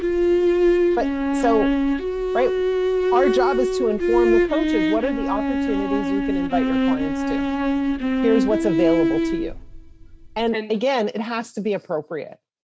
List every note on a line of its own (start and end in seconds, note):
0.00 0.99 F4
0.99 1.99 C#4
1.99 3.99 F#4
3.99 4.49 F4
4.49 4.99 D#4
5.00 6.49 C#4
6.49 6.97 C4
6.97 7.97 C#4
8.00 8.50 C4
8.50 9.50 E4